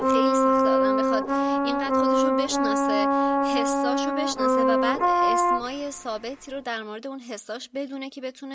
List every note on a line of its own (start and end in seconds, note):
0.00 1.25 C4
1.25 1.86 C#4
1.86 2.48 C4
2.48 4.35 C#4
4.35 4.98 C4
4.99 5.62 F4